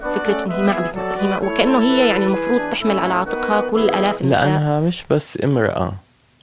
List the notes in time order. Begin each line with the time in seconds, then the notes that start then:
0.00 B3 D4 F#4 D5
0.22 A3 C#4
0.46 G#3 B3 B4 E5
0.68 E3 G#4
0.91 F#3 F#4 A4 D5
1.17 G#3 B4
1.39 A3 E4 C#5
1.64 A4
1.86 E3 B4
2.31 G#4
2.53 D4
2.79 A2 C#4 E4 A4
3.25 D#3 B3 F#4 B4
3.73 E3 E4 G#4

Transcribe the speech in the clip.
فكرة إنه هي ما عم بتمثل. هي ما وكأنه هي يعني المفروض تحمل على عاتقها كل آلاف النساء. لأنها مش بس إمرأة.